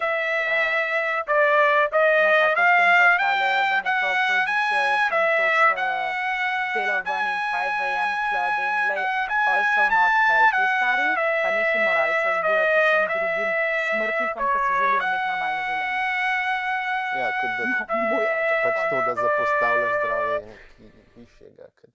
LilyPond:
\new Staff \with { instrumentName = "trumpet" } { \time 4/4 \tempo 4 = 94 e''2 d''4 dis''4 | f''4 g''4 fis''4 gis''4 | e''4 fis''2 gis''4~ | gis''2 fis''8 gis''4 a''8~ |
a''8 fis''4 e''2 dis''8~ | dis''8 e''2 cis''4 fis''8~ | fis''1 | e''2 d''2 | }